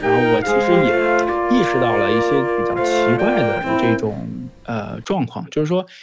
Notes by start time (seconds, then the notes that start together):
0.00 D#4 G4 A#4 G5
0.20 A#4
0.42 G#3 G#4 C5 F5
0.67 G4
0.85 A3 F4
1.28 A#3 A#4 D5
2.75 A3 C5 F5
3.16 A#3 D5 G5
3.62 C4 E4 C5
3.80 A#4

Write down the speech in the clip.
然后我其实也意识到了一些比较奇怪的这种呃状况，就是说，